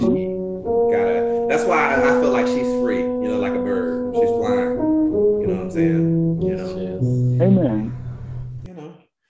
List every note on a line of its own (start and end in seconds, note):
0.00 0.64 F#3
0.65 1.92 A#3
1.94 4.14 B3
4.14 4.45 A#3
4.45 4.77 B3
4.78 5.10 D#4
5.12 5.44 G#3
5.45 5.73 F#3
5.73 6.37 E3
6.39 6.99 F#3
6.99 7.63 B2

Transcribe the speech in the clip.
that she got a. That's why I, I feel like she's free, you know, like a bird. She's Mhm. flying. You know what I'm saying? You know. Jeez. Amen. Um, you know.